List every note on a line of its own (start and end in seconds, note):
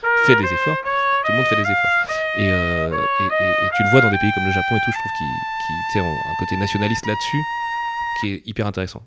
0.02 0.42 A#4
0.42 0.83 C5
0.84 1.23 C#5
1.23 1.64 D#5
1.64 2.05 F5
2.07 2.90 D#5
2.91 3.29 C#5
3.29 3.71 D#5
3.71 4.12 F5
4.12 4.94 G5
4.94 7.01 A5
7.03 8.27 A#5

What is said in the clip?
fait des efforts, tout le monde fait des efforts. Euh, et, tu le vois dans des pays comme le Japon et tout, je trouve qu'il qu a un côté nationaliste là-dessus qui est hyper intéressant.